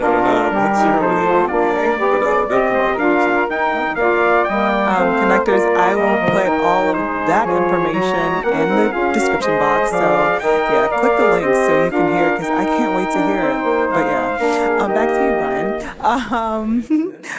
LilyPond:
<<
  \new Staff \with { instrumentName = "trumpet" } { \time 4/4 \tempo 4 = 121 ais'2 c''4 d''4~ | d''4 dis''4 f''4 g''4 | f''4 g''4 f''4 d''4 | dis''4 g''4 c''4 cis''4 |
ais''4 fis''4 f''4 dis''4 | f''4 g''4 f''4 dis''4 | f''4 g''2. | f''2 dis''2 | }
  \new Staff \with { instrumentName = "flute" } { \time 4/4 f'4 g'4 a'4 f'8 ais'8 | d''4. c''8 ais'2 | d''4 dis''8 d''8 c''4 ais'4~ | ais'2 gis'2 |
cis''4 ais'4 gis'8 ais'8 c''4 | d''4 dis''4 d''4 c''4 | ais'2. c''4~ | c''4 ais'8 gis'8 g'2 | }
  \new Staff \with { instrumentName = "saxophone" } { \time 4/4 d'4. dis'4 f'8 d'4 | g'8 gis'8 g'4 f'4 dis'4 | f'4 ais4 c'4 f'4 | ais4 dis'2 f'4 |
fis'4 cis'8 dis'8 f'8 fis'8 gis'4~ | gis'4 ais'4. gis'8 g'4 | f'4 dis'2.~ | dis'4 d'4 ais2 | }
  \new Staff \with { instrumentName = "bassoon" } { \time 4/4 ais8 a8 g4 f4 ais4 | b4 c'4 d'4 dis'4 | ais4 g4 a4 ais4 | g8 f8 dis4 gis4 f4 |
fis8 gis8 ais8 c'8 cis'4 gis4 | f4 dis4 ais4 c'4 | d'4 dis'4. d'8 c'8 ais8 | gis4 ais4 dis2 | }
>>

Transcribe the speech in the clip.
I don't know. I'm not sure where they are. Okay. But uh, they'll come out eventually. Okay. Um, connectors, I will put all of that information in the description box. So, yeah, click the links so you can hear it because I can't wait to hear it. But yeah, um, back to you, Brian. Um,